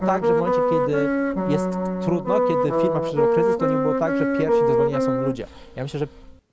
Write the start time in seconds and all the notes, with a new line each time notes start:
0.00 F#3
0.20 A#3
0.44 B3
0.91 C#4
1.35 F#3
2.23 B3
2.67 E3
3.15 A#3
3.58 C4
4.04 C#4
4.46 A#3
4.91 C4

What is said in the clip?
tak, że w momencie, kiedy jest trudno, kiedy firma przeżywa kryzys, to nie było tak, że pierwsi do zwolnienia są ludzie. Ja myślę, że